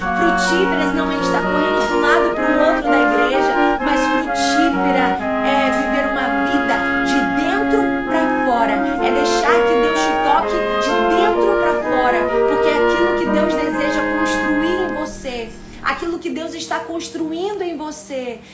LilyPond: <<
  \new Staff \with { instrumentName = "flute" } { \time 4/4 \tempo 4 = 127 cis''4 ais'4 cis''4 dis''4 | d''4 dis''4 f''4 g''4 | gis''4 f''4 fis''4 dis''4~ | dis''4 f''2.~ |
f''4 gis''4 f''2~ | f''4 g''4 dis''4 f''4 | d''4 dis''2 d''4 | dis''4 c''2. | }
  \new Staff \with { instrumentName = "oboe" } { \time 4/4 fis'2 ais'2~ | ais'4 gis'8 g'8 f'4 ais'4 | c''4 gis'4 ais'4 gis'4~ | gis'1~ |
gis'2. c''4 | cis''2 c''2 | ais'4 gis'4 ais'2~ | ais'4 gis'2. | }
  \new Staff \with { instrumentName = "clarinet" } { \time 4/4 ais4 cis'2 fis'4 | f'4 dis'4 ais'8 gis'8 g'8 f'8 | dis'4 cis'2 c'4~ | c'4 cis'2.~ |
cis'4 dis'4 cis'8 dis'8 f'4 | ais'2 gis'4 f'4~ | f'4 dis'8 f'8 g'4 f'4 | dis'1 | }
  \new Staff \with { instrumentName = "bassoon" } { \time 4/4 fis2~ fis8 f8 fis8 gis8 | ais4 c'4 d'4 dis'8 d'8 | c'4 cis'4 fis4 gis4~ | gis4 cis2. |
cis'4 c'4 cis'4 a4 | ais4 dis'4 gis4 a4 | ais4 b4 ais4. gis8 | g8 dis8 gis2. | }
>>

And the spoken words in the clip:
frutíferas não é estar correndo para um lado e para o outro da igreja, mas frutífera é viver uma vida de dentro para fora, é deixar que Deus te toque de dentro para fora, porque é aquilo que Deus deseja construir em você, aquilo que Deus está construindo em você,